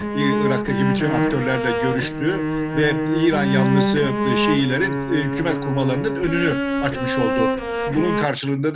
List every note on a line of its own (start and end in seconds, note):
0.00 0.65 G#3
0.66 0.99 G3
0.99 1.32 D#3
1.32 1.98 A#3
2.01 3.30 D#3
3.30 3.96 G3
3.98 4.58 G#3
4.58 6.23 C#3
6.25 6.91 C#4
6.94 7.58 C4
7.58 7.91 A#3
7.95 8.25 G#3